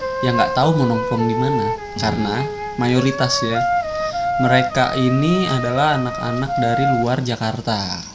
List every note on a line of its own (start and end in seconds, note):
0.00 0.59 C5
0.60 1.18 B4
1.18 1.76 A4
1.76 2.94 G#4
2.95 3.54 C#5
3.54 3.82 F5
3.82 4.11 D#5
4.12 4.69 F5
4.69 6.45 D#5
6.46 7.05 F5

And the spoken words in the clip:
yang nggak tahu mau nongkrong di mana karena mayoritas ya mereka ini adalah anak-anak dari luar Jakarta.